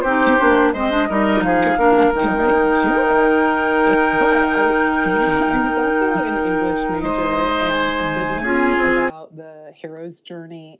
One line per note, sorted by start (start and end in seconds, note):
0.00 0.38 C4
0.00 0.73 G4
0.00 0.70 C5
0.06 0.39 D#4
0.39 0.74 A#3
0.39 0.74 D4
0.72 1.09 G#3
0.72 0.90 C4
0.72 1.08 C5
0.72 1.42 D#5
0.90 1.07 D4
1.09 1.43 G3
1.09 1.78 D#4
1.09 1.44 A#4
1.42 1.77 F3
1.42 1.78 G#4
1.42 2.12 F5
1.77 2.12 A#3
1.77 2.13 D4
1.77 7.01 A#4
2.14 7.02 D#3
2.14 8.42 D#4
2.14 7.00 G5
7.00 8.41 G#3
7.00 8.42 C5
7.00 7.70 D#5
7.70 9.10 G#5
8.41 8.76 C#4
8.41 9.10 F4
8.41 9.10 G#4
8.77 9.10 C4